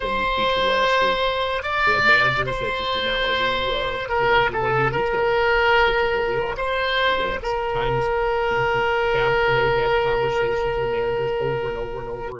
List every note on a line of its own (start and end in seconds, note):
0.00 1.63 C5
1.63 2.45 D5
2.46 4.09 C5
4.09 4.50 A#4
4.52 4.91 A4
4.91 6.55 A#4
6.57 7.39 C5
7.42 12.32 A#4